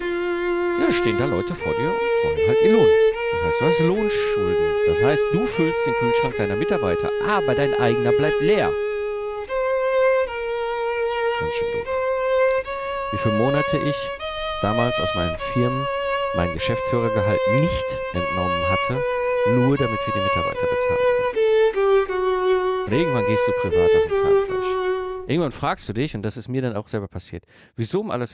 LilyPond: \new Staff \with { instrumentName = "violin" } { \time 4/4 \tempo 4 = 76 f'2 ais'4 a'4 | ais'4 gis'2 ais'4 | gis'1 | c''4 ais'2 c''4 |
cis''2 dis''4. cis''8~ | cis''4 c''2 cis''4 | b'4 cis''4 b'4 a'8 g'8 | fis'4 b'4 a'8 g'8 fis'4 | }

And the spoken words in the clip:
Ja, stehen da Leute vor dir und wollen halt ihren Lohn. Das heißt, du hast Lohnschulden. Das heißt, du füllst den Kühlschrank deiner Mitarbeiter, aber dein eigener bleibt leer. Ganz schön doof. Wie viele Monate ich damals aus meinen Firmen mein Geschäftsführergehalt nicht entnommen hatte, nur damit wir die Mitarbeiter bezahlen können. Und irgendwann gehst du privat auf ein Zahnfleisch. Irgendwann fragst du dich, und das ist mir dann auch selber passiert, wieso um alles